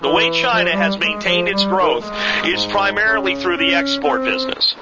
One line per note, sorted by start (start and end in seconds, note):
0.00 0.51 E3
0.52 0.72 F3
0.72 0.97 G3
1.03 1.25 G#3
1.25 1.50 F3
1.51 1.76 G3
1.80 1.99 D#3
1.99 2.50 G#3
2.51 3.01 G#2
3.05 3.53 C#3
3.53 4.03 C#4
4.03 4.53 C4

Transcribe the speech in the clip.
The way China has maintained its growth is primarily through the export business.